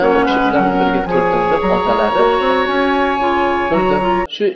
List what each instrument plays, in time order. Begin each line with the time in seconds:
0.00 bassoon A#3, clarinet C#4, oboe C#5, flute F#5
0.25 bassoon G#3, oboe B4
0.54 bassoon F#3, oboe A#4
1.05 bassoon F3, clarinet G#4, oboe C#5, flute G#5
1.61 bassoon F#3, flute A#5
1.84 bassoon G#3
2.12 bassoon A#3, clarinet F#4
2.39 bassoon C4
2.66 bassoon C#4, flute G#5
3.18 bassoon C#3, clarinet F4
3.71 bassoon F#3, clarinet F#4, flute A#5
4.00 clarinet F4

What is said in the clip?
ham u kishi bilan birga turdim deb otalari aytib beryapti. Turdim. Shu